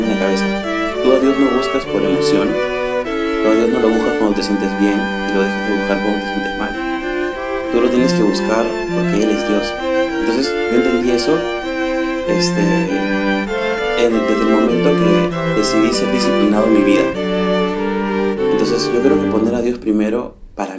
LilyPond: <<
  \new Staff \with { instrumentName = "violin" } { \time 4/4 \tempo 4 = 98 g''4 e''8 d''8 e''4 d''4~ | d''4 e''4 fis''4 g''4~ | g''1~ | g''4 a''2 g''4~ |
g''4 f''4 g''2 | a''4 g''4 f''4 e''4 | d''4 e''4 d''4 c''4 | d''4 ais'4 a'8 g'4. | }
  \new Staff \with { instrumentName = "violin" } { \time 4/4 d''2 cis''4 a'4 | b'4 a'2 b'4~ | b'2. c''4~ | c''2~ c''8 d''16 e''16 d''4 |
c''8 ais'8 a'4 d''4 c''4~ | c''4 b'4 c''8 d''8 c''4 | a'8 b'8 c''4 b'4 g'4 | a'4. g'8 fis'4 d'4 | }
  \new Staff \with { instrumentName = "viola" } { \time 4/4 ais'4 e'8 fis'8 g'4 fis'4~ | fis'4 e'4 d'2~ | d'2. e'8 f'8 | g'8 e'8 f'2. |
e'4 f'2 e'4 | f'8 e'8 d'4 a'4 g'4 | f'4 g'4. f'8 e'4 | d'2 c'8 ais4. | }
  \new Staff \with { instrumentName = "cello" } { \time 4/4 g4 a2 d4 | b4 cis'4 d'4 g4~ | g2. c'8 d'8 | e'8 c'8 f8 g8 a8 f8 ais4 |
c'8 cis'8 d'8 c'8 ais4 c'4 | f4 g4 a8 b8 c'4 | f4 e8 c8 g4 c4 | fis4 g4 d4 g,4 | }
>>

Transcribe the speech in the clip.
en la cabeza. Tú a Dios no buscas por emoción, Tú a Dios no lo buscas cuando te sientes bien y lo dejas de buscar cuando te sientes mal. Tú lo tienes que buscar porque Él es Dios. Entonces yo entendí eso este, en- desde el momento que decidí ser disciplinado en mi vida. Entonces yo creo que poner a Dios primero para